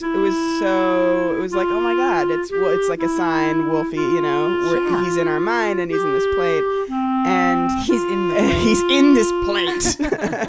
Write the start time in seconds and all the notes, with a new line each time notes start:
0.00 E4
1.49 F4
2.49 G4
2.96 E4
3.93 F4
5.89 G4
6.87 C4
7.87 F4